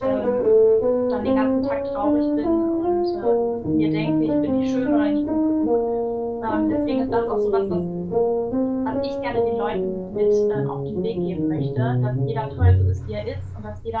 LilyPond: \new Staff \with { instrumentName = "tuba" } { \time 4/4 \tempo 4 = 148 c'8 b8 a4 b4 c'4 | cis'4 d'4 e'4 f'4 | ais4 dis4 dis'8 d'8 c'4 | d'4 dis'4 ais2 |
dis'8 d'8 c'8 ais8 gis8 g8 f4 | ais4 c'4 cis'4 ais4 | fis4 gis4 cis4 fis8 f8 | dis8 cis8 b,4 cis4 fis,4 | }